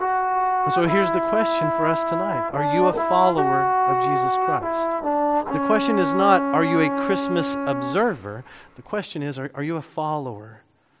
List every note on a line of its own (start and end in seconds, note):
0.00 0.83 F#4
0.86 2.53 E4
2.53 2.94 D4
2.96 3.36 E4
3.36 4.61 F#4
4.61 5.03 E4
5.03 5.44 D4
5.48 7.98 C#4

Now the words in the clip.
And so here's the question for us tonight Are you a follower of Jesus Christ? The question is not, Are you a Christmas observer? The question is, Are, are you a follower